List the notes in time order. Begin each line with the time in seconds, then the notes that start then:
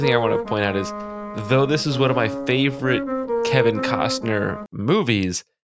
0.00 A#3
0.43 G#3
1.87 C#3
2.82 C#4
3.05 C4
3.26 A#3
3.73 C4
4.20 G#3